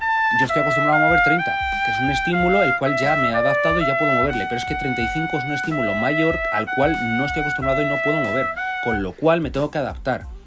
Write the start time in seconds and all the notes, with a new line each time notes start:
0.00 A5
0.48 E5
0.92 F5
1.38 G5
2.32 F5
2.84 E5
3.33 D5
3.80 E5
4.28 F#5
5.70 E5
6.66 F#5
7.61 E5
8.56 F#5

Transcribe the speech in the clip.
Yo estoy acostumbrado a mover 30, que es un estímulo el cual ya me ha adaptado y ya puedo moverle, pero es que 35 es un estímulo mayor al cual no estoy acostumbrado y no puedo mover, con lo cual me tengo que adaptar.